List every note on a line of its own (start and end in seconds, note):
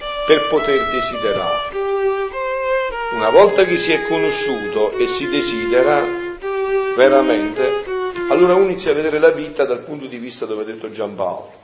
0.00 0.56 D5
0.56 1.13 E5
1.13 1.71 D5
1.72 2.30 G4
2.32 2.90 C5
2.90 3.46 A#4
3.46 4.92 G#4
4.92 5.21 F#4
5.21 6.37 F4
6.41 7.00 G4
7.01 7.55 D#4
7.55 7.84 G#4
7.87 8.14 F#4
8.14 8.72 F4